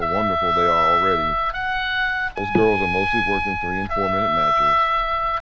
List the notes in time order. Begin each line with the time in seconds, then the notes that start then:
0.00 E5
1.53 F#5
2.35 G#5
3.89 E5